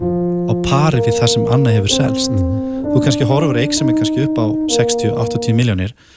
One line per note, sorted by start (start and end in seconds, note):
0.00 0.92 F3
0.92 1.85 A#3
1.89 2.83 C4
2.83 3.75 D4
3.75 4.69 D#4
4.69 5.62 A#3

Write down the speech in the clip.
á pari við það sem annað hefur selst mm -hmm. þú kannski horfur eik sem er kannski upp á 60-80 miljónir